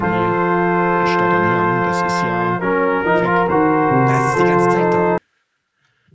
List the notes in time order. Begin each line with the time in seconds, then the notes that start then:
0.00 F3 F4 A4 C5
2.59 F#3 C#4 A#4
3.04 F3 D#4
3.24 F4
3.48 D#3 F#4 C5
3.89 C3
4.33 F3 F4 A4
4.78 D#4